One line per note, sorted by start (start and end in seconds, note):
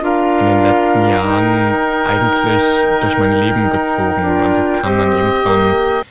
0.00 1.21 D4
0.00 1.20 F4
0.00 4.83 A#4
0.00 1.24 F5
1.22 4.22 D#4
1.22 2.42 D#4
1.22 6.03 G5
2.44 3.62 D#3
3.62 4.21 D#4
4.21 4.82 D4
4.21 4.84 F4
4.83 5.43 C4
4.83 6.03 G4
4.83 6.03 D#5
5.46 6.03 A#3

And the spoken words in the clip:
in den letzten Jahren eigentlich durch mein Leben gezogen. Und das kam dann irgendwann